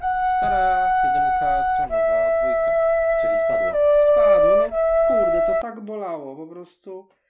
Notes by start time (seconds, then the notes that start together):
0.00 F#5
1.89 E5
3.72 D5
4.70 E5